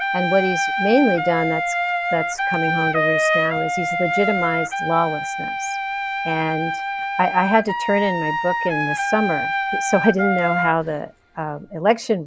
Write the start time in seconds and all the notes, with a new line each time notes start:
0.00 G5
1.17 F5
2.37 G5
2.94 D#5
3.50 F5
4.71 G5
7.67 A#5
8.69 G#5
8.97 G5
10.18 F5